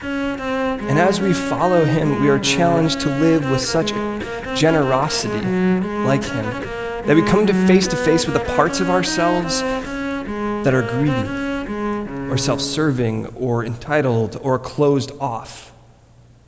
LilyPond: \new Staff \with { instrumentName = "cello" } { \time 4/4 \tempo 4 = 149 cis'4 c'4 gis4 cis'4 | dis'4 gis4 cis4 cis'4~ | cis'8 c'8 ais8 gis4 ais8 c'8 cis'8 | c'8 ais8 gis8 fis4 gis4 cis'8 |
b16 cis'16 ais4 gis4 fis4 b8~ | b8 ais8 b8 cis'4 dis'4 c'8~ | c'8 cis'4 gis4 ais4 c'8 | cis'4 gis4 cis2 | }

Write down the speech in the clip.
And as we follow him, we are challenged to live with such a generosity like him that we come to face to face with the parts of ourselves that are greedy or self serving or entitled or closed off.